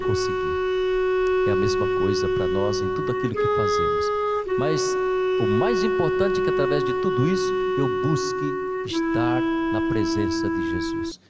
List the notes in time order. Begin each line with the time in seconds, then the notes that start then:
0.00 F#4
3.34 G#4
4.45 F#4
8.90 E4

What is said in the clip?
conseguir. É a mesma coisa para nós em tudo aquilo que fazemos. Mas o mais importante é que através de tudo isso eu busque estar na presença de Jesus,